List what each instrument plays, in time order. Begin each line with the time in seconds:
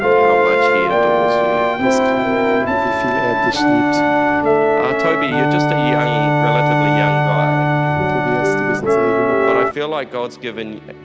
0.00 tuba A3, trombone F4, horn C5, trumpet F5
0.88 tuba A#3, horn D5, trumpet G5
1.78 tuba C4, trombone E4, horn C5
2.23 horn A#4
2.66 tuba C#4, horn A4, trumpet A5
3.53 trombone D4, tuba D4, trumpet F#5
4.42 tuba A3, trumpet E5
4.86 trombone C#4
5.27 tuba D3, trombone D4, trumpet F#5
7.97 tuba F#3
8.40 tuba G3
8.82 tuba A3, trombone C#4, trumpet E5
9.26 horn G4